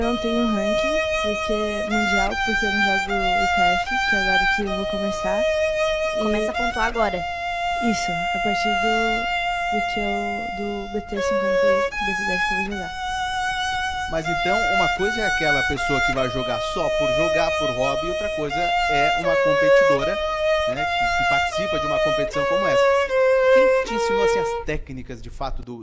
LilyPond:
\new Staff \with { instrumentName = "violin" } { \time 4/4 \tempo 4 = 78 dis''2~ dis''8 f''8 g''4 | f''4 g''4 dis''2~ | dis''8 f''16 fis''16 f''2.~ | f''2~ f''8 cis''4 gis''8~ |
gis''8 fis''2 f''4 fis''8~ | fis''8 f''8 dis''2. | f''4 cis''4 dis''4 f''4 | dis''4 cis''4 c''4 ais'4 | }